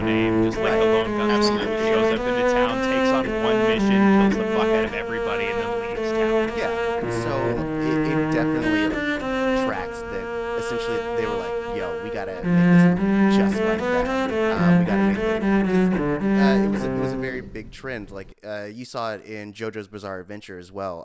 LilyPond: \new Staff \with { instrumentName = "cello" } { \time 4/4 \tempo 4 = 111 a,4 a4 gis4 a4 | b4 c'4 a4 g4 | a4 ais2 a4 | ais4 ais,4 dis2 |
dis'8 d'8 c'4 ais2~ | ais2. f4 | g4 a8 b8 c'8 a8 f8 g8 | a8 g8 fis8 d8 g4 c4 | }